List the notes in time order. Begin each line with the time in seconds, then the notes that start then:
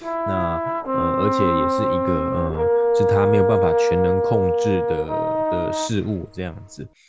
0.00 E4
0.85 C4
2.54 A#3
5.07 D#4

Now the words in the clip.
那呃，而且也是一个呃，是他没有办法全能控制的的事物这样子。